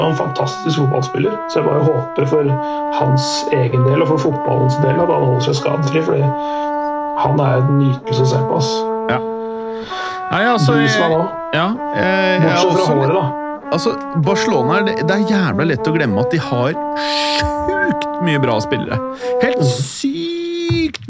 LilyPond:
\new Staff \with { instrumentName = "trombone" } { \time 4/4 \tempo 4 = 97 fis'2 e'2 | d'2 c'4 d'4~ | d'4 cis'4 d'2 | cis'4 a2. |
fis'2 e'4 d'4~ | d'2 cis'4 a4~ | a4 g8 a8 b8 cis'8 d'4~ | d'2~ d'8 c'8 b4 | }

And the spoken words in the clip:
jo en fantastisk fotballspiller. Så jeg bare håper for hans egen del og for fotballens del at han holder seg skadefri. fordi han er et nytelse å se på. oss. Ja. Nei, altså, jeg, ja, jeg, Bortsett fra håret, da. Altså, Barcelona, det, det er jævla lett å glemme at de har sjukt mye bra spillere. Helt mm. sykt